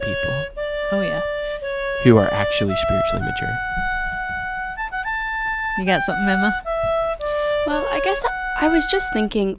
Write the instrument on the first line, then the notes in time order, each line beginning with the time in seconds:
clarinet
0.00 C#5
0.56 D5
1.61 C#5
2.13 D5
2.67 E5
3.19 F#5
4.76 A5
4.90 F#5
5.04 A5
5.85 G5
6.09 F#5
6.64 E5
7.18 D5
7.69 C#5
8.21 F#5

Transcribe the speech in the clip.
people Oh yeah. who are actually spiritually mature. You got something, Emma? Well, I guess I was just thinking,